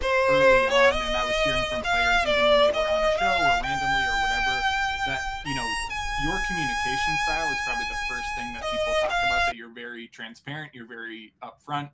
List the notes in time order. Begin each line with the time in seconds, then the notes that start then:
0.02 C5
0.70 C#5
0.90 D#5
1.84 F5
2.25 D5
2.73 D#5
3.17 F5
3.62 G5
5.44 A#5
5.89 G#5
8.61 D#5
9.09 F5